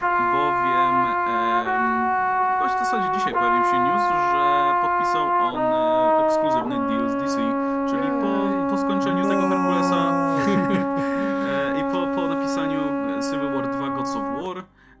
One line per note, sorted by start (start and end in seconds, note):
0.01 1.65 F4
1.65 3.31 F#4
3.33 5.53 F4
5.53 6.64 D#4
6.67 14.45 C#4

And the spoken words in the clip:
bowiem e, właśnie w zasadzie dzisiaj pojawił się news, że podpisał on e, ekskluzywny deal z DC, czyli po, Jej. po skończeniu tego Herkulesa E, I po, po napisaniu Civil War 2 Gods of War